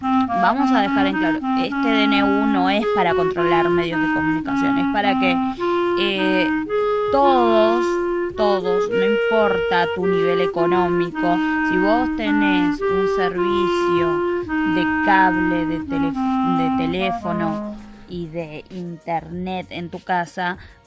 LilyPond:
\new Staff \with { instrumentName = "clarinet" } { \time 4/4 \tempo 4 = 108 c'8 ais8 c'8 cis'8 dis'8 c'8 cis'4~ | cis'4 gis'8 fis'8 f'4 dis'4 | cis'4 c'4 f'4 dis'4 | gis'4 f'2 fis'8 gis'8 |
ais'2 g'4 f'4 | dis'2 d'4 g'4 | f'2 dis'2~ | dis'8 cis'8 c'4. ais8 gis4 | }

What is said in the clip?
Vamos a dejar en claro, este DNU no es para controlar medios de comunicación, es para que eh, todos todos, no importa tu nivel económico, si vos tenés un servicio de cable, de, de teléfono y de internet en tu casa,